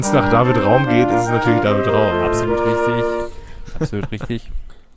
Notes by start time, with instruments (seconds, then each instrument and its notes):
0.00 bassoon G3, clarinet D4, oboe A#4, flute G5
0.40 bassoon C4, clarinet D#4, oboe C5, flute A5
0.64 flute G5
0.84 bassoon D4, clarinet F4, flute F5
1.09 oboe A#4
1.25 clarinet D#4, bassoon D#4, flute G5
1.44 bassoon D4, clarinet F4, flute F5
1.63 bassoon C4, clarinet G4, oboe C5, flute D#5
1.87 bassoon A#3
2.08 bassoon A3, clarinet F4
2.45 bassoon A#3, oboe A#4, flute D5